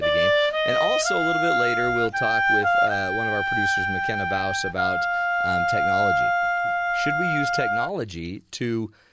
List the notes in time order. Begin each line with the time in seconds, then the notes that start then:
0.01 D5
0.51 D#5
1.04 F5
2.12 G5
2.63 F5
2.88 G5
4.76 F5